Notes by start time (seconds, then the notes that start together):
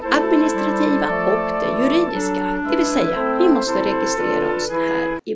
0.00 A3 E4 A4 C5
0.53 G3
1.06 F3 A3 D5
1.60 E3
2.08 F#3 D4 A4
2.63 G#3 E4 B4
3.13 A3 C4 C5
3.64 C3 E4 A4
4.15 D3 F4 B4
4.68 E3 E4 G#4